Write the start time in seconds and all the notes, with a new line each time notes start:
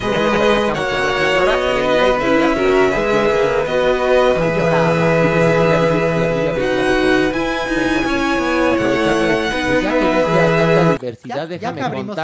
0.00 G#3 G#4 B4 D#5
0.73 A#3 F#4 C#5 F#5
1.45 B3 D#5
1.82 B4
2.19 C#4 E4 E5
2.56 F#4 A#4
2.90 G#3 G#4 B4
3.30 A#3
3.65 B3 F#4 D#5
4.35 E3 G#4
4.41 E5
6.56 D#4 F#4 F#5
7.32 E4 G#5
7.67 D#4
8.05 C#4 C#5
8.38 B3
8.77 A3 F#5
9.50 B3 D#4 B4
9.89 E5
10.23 E3 G#4